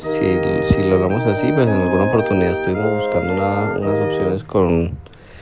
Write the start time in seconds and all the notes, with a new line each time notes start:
0.00 D#3 A#3 G4 D#5
1.09 D#4 A#4 G5
1.35 D4
1.64 C4 C5 G#5
2.17 A#3 G4 G5
2.73 G#3 C5 F5
3.25 A#3 D4 A#4
3.57 G#4
3.81 D#3 A#3 G4 D#5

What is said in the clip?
si, si, lo hablamos así, pues en alguna oportunidad estuvimos buscando una, unas opciones con,